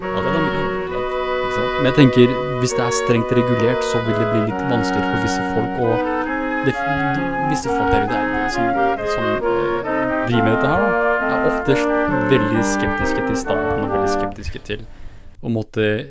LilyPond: <<
  \new Staff \with { instrumentName = "flute" } { \time 4/4 \tempo 4 = 134 cis''2 dis''2~ | dis''2 cis''4 dis''4~ | dis''4 e''4 fis''2~ | fis''2 gis''4 f''8 fis''8 |
gis''4 fis''4 gis''8 fis''8 f''4 | dis''4 cis''4 dis''4 f''8 dis''8 | d''4 dis''4 d''4 c''4 | ais'8 a'8 ais'4 a'4 g'4 | }
  \new Staff \with { instrumentName = "oboe" } { \time 4/4 ais'2 b'2~ | b'2 cis''4 b'4~ | b'2 ais'2~ | ais'4 b'8 a'8 gis'2~ |
gis'4 ais'4 gis'4. ais'8 | c''4 ais'4 a'8 g'8 f'4~ | f'2~ f'8 g'8 a'4 | g'2 fis'4 d'4 | }
  \new Staff \with { instrumentName = "clarinet" } { \time 4/4 fis'1~ | fis'1~ | fis'4 gis'4 cis'2~ | cis'4 dis'2 cis'4~ |
cis'8 c'8 cis'4 dis'4 f'8 g'8 | gis'8 fis'8 f'4 dis'4 c'4 | ais4 c'4 d'2~ | d'4 dis'8 c'8 a8 ais16 c'16 ais4 | }
  \new Staff \with { instrumentName = "bassoon" } { \time 4/4 fis2 b2~ | b2 ais4 b4 | ais4 gis4 fis2~ | fis4 b4 c'4 cis'4 |
f4 ais4 c'4 cis'4 | gis4 ais4 c'4 a4 | ais4 a4 ais4 fis4 | g4 c4 d4 g,4 | }
>>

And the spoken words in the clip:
At Ja da, vi vil ha det ned. Ikke sant? Men jeg tenker, hvis det er strengt regulert, så vil det bli litt vanskeligere for visse folk. Og det, visse folk der ute er, som, som uh, driver med dette her, da, er ofte veldig skeptiske til staten og veldig skeptiske til å måtte